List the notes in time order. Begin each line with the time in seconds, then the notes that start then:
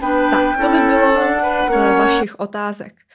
0.00 B3 D4 B4 G5
0.55 C#4 E4 A4
1.13 D4 F#5
1.42 B4
1.66 A#3 C#4 C#5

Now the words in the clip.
Tak, to by bylo z vašich otázek